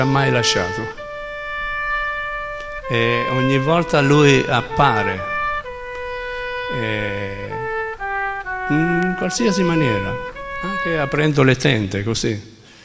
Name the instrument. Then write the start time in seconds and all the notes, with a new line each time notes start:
oboe
0.00 A4
0.96 D5
2.82 C5
3.75 B4
4.69 A4
5.16 D5
5.63 B4
7.49 A4
7.98 G4
8.44 F#4
9.37 B4
10.34 C#5